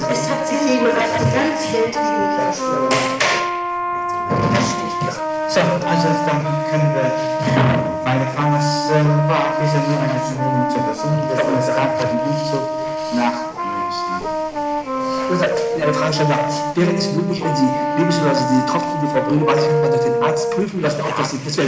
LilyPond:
\new Staff \with { instrumentName = "trombone" } { \time 4/4 \tempo 4 = 93 dis'2. d'4 | c'4 f'2. | dis'4 d'4 dis'2~ | dis'4 d'4 dis'2 |
d'4 dis'2.~ | dis'4 f'4 dis'8 d'8 c'4 | ais8 c'8 d'4 g4 d'4~ | d'2 ais2 | }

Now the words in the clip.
Es hat sich die ganze Welt gegen mich verschworen. Das. Ja. So, also dann können wir weiterfahren. Das äh, war bisher nur eine Vernehmung zur Person. Das war das Tag bei dem Umzug nach München. Das heißt, eine Frage stellen darf. Wäre es möglich, wenn Sie lebensweise die Tropfen, die Frau Brüne weiß ich, mal durch den Arzt prüfen lassen, ob das, das wäre